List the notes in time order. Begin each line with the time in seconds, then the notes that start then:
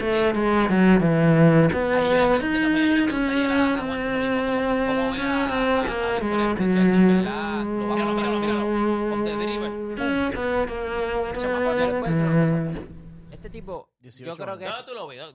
0.00 A3
0.34 G#3
0.69 F#3
1.00 E3
1.73 B3
2.40 D#4
3.10 C#4
3.78 C4
5.17 C#4
5.49 C4
5.87 A#3
6.21 G#3
6.58 F#3
7.23 G#3
9.97 C#4
10.35 B3
10.68 A#3
11.34 B3
12.05 E3